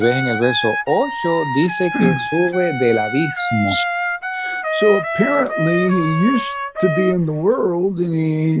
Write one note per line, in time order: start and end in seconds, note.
0.00 0.41 F#5
0.41 0.83 G#5
0.86 1.67 A#5
1.67 2.52 G#5
2.52 3.35 F#5
3.35 4.20 F5
4.21 4.63 F#5
4.63 5.03 D#5
5.03 5.45 E5
5.49 5.88 D#5
5.88 6.73 C#5
6.75 7.17 D#5